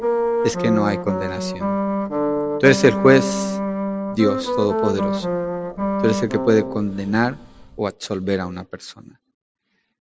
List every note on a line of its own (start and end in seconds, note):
0.00 0.52 A#3
0.53 1.04 F3
1.04 1.57 F#3
1.59 2.08 G3
2.08 2.61 D3
2.62 4.17 G3
4.17 4.43 C4
4.43 4.67 B3
4.67 4.93 A3
4.97 5.20 G3
5.20 5.72 F3
5.76 6.27 G3
6.27 6.79 C3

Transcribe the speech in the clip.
es que no hay condenación. Tú eres el juez, Dios Todopoderoso. Tú eres el que puede condenar o absolver a una persona.